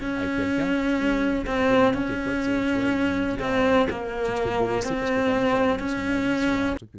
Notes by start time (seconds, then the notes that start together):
0.00 C#4
1.46 C4
1.93 C#4
3.39 C4
3.90 A#3
4.83 C4
5.79 C#4